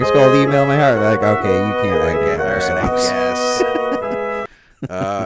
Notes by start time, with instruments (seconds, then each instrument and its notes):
0.00 tuba G#3, trombone G#4, horn C5, trumpet D#5
0.46 tuba C#4, horn C#5, trumpet E5
0.93 tuba A#3, trombone F#4, trumpet F#5
1.21 trumpet E5
1.42 tuba B3, horn B4, trumpet D#5
1.89 tuba A#3, trombone G#4
2.12 tuba G#3, trumpet E5
2.36 tuba A#3, trombone F#4, horn C#5, trumpet F#5
2.84 tuba B3, horn B4, trumpet D#5
3.55 tuba A#3
4.01 tuba G#3, trombone G#4, trumpet E5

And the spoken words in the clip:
It's called Email My Heart." They're like, "Okay, you can't write gue- any all more right, I guess. uh,